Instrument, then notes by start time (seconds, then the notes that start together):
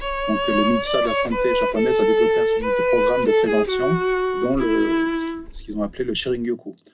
violin
0.00 C#5
0.86 D5
1.05 C#5
1.31 B4
1.75 A4
2.61 B4
3.26 A4
3.46 G#4
3.67 F#4
4.59 E4